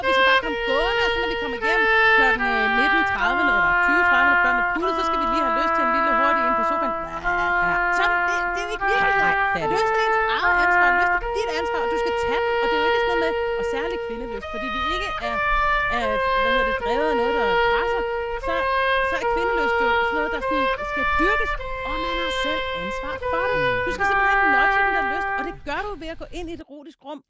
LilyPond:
\new Staff \with { instrumentName = "oboe" } { \time 4/4 \tempo 4 = 75 c''8 ais'4. a'4 g'4 | f'2 e'2~ | e'4 f'2 g'4 | a'4 f'4 ais'2~ |
ais'2 dis''4 d''4 | c''4 ais'2 c''4 | ais'4. c''8 d''4 c''4~ | c''4 b'4 g'2 | }